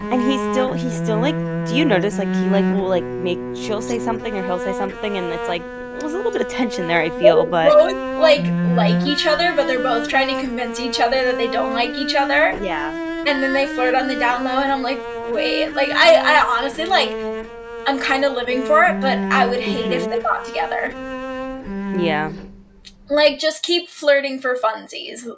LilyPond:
\new Staff \with { instrumentName = "cello" } { \time 4/4 \tempo 4 = 86 gis4 e2 fis4 | b,2 b4 ais4 | b2. c'4 | f4 f'8 e'8 d'8 c'8 ais4 |
c'4 d'4 e'4 f'8 dis'8 | d'8 c'8 ais4 dis'8 d'8 c'8 ais8 | a4 ais4. a8 g4 | a4 ais4 c'4 g4 | }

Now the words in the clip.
And he's still, he's still like. Do you notice like he like will like make she'll say something or he'll say something and it's like there's a little bit of tension there. I feel, They but both like like each other, but they're both trying to convince each other that they don't like each other, yeah, and then they flirt on the down low, and I'm like, wait, like I I honestly like I'm kind of living for it, but I would hate if Mhm. they got together. yeah, Like just keep flirting for funsies.